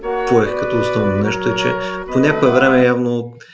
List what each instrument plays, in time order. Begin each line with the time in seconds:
0.00 bassoon A#3, clarinet F#4, oboe C#5, flute F#5
0.43 bassoon B3, oboe B4, flute D5
1.23 bassoon F#3, oboe A#4, flute C#5
2.06 bassoon B3, oboe B4, flute D#5
2.27 bassoon A3
2.43 bassoon G#3, clarinet B3, flute E5